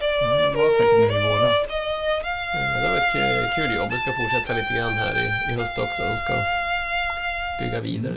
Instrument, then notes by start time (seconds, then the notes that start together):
violin
0.00 D5
0.54 A#4
1.09 D5
1.69 D#5
2.23 F5
3.89 A5
4.45 G5
5.58 F5